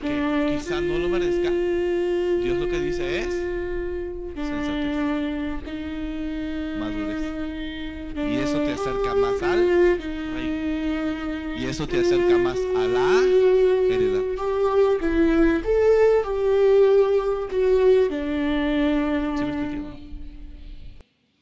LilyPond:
\new Staff \with { instrumentName = "viola" } { \time 4/4 \tempo 4 = 96 d'4 f'2.~ | f'2. d'4~ | d'4 dis'2.~ | dis'4 d'4 g'4 f'4 |
dis'2. f'4 | fis'2. g'4 | e'4 a'4 g'2 | fis'4 d'2. | }